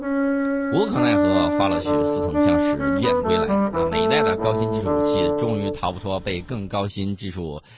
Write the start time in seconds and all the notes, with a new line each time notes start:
0.00 C#4
0.94 D4
1.83 D3
2.32 D4
2.78 C#4
3.02 B3
3.22 A3
3.47 G3
3.72 E3
3.90 A3
4.37 A2
4.84 D3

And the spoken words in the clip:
无可奈何花落去，似曾相识燕归来啊！每一代的高新技术武器终于逃不脱被更高新技术